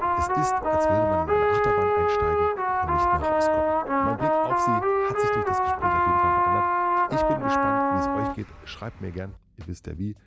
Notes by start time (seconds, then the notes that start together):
0.00 F4
0.29 F#4
0.64 D#4
1.27 G#4
2.56 F#4
2.87 F4
3.21 D#4
3.86 C#4
4.19 D#4
4.49 F4
4.81 G4
5.14 G#4
5.45 F#4
5.81 F4
7.11 D#4
7.40 C#4